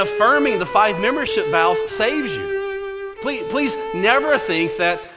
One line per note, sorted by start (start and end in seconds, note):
0.01 0.31 G#4
0.31 0.62 A4
0.65 1.26 B4
1.26 1.89 A4
1.89 3.15 G4
3.16 5.05 A4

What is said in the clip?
affirming the five membership vows saves you. Please, please never think that,